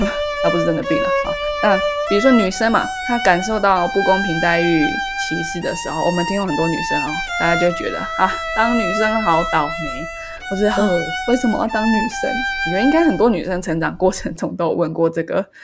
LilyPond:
\new Staff \with { instrumentName = "violin" } { \time 4/4 \tempo 4 = 144 d''2 cis''4 d''4~ | d''4 e''4 fis''2~ | fis''4 g''2.~ | g''4. ais''2 a''8~ |
a''4 g''8 f''4 e''4.~ | e''1~ | e''4 fis''2. | a''4 g''2. | }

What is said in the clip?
它不是真的病了。好，那比如说女生嘛，她感受到不公平待遇、歧视的时候，我们听过很多女生哦，大家就觉得啊，当女生好倒霉，或是、啊嗯为什么要当女生？我觉得应该很多女生成长过程中都有问过这个